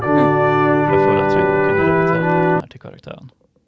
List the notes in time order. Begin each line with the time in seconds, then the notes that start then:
0.00 D3 D4 F#4 D5
0.87 G3 G4 B4
1.35 F#3
1.76 E3 E4
2.19 D4 F#4